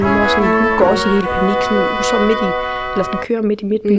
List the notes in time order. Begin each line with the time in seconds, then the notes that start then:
0.00 C#4 E4 G#4 C#5
0.22 B3
0.39 A3 A4
0.81 F#3 F#4 A#4
1.20 B3 B4 D#5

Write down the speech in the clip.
Min mor sådan, hun går også i helt panik. Sådan, hun står midt i, eller sådan kører midt i midtbilen.